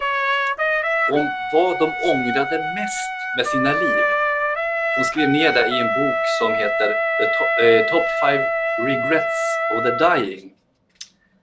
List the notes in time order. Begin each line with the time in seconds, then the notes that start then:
0.00 C#5
0.58 D#5
0.83 E5
1.15 F#5
3.43 D5
4.55 E5
5.16 F#5
5.70 E5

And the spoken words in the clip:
om vad de ångrade mest med sina liv. Hon skrev ner det i en bok som heter The Top, eh, Top 5 Regrets of the Dying.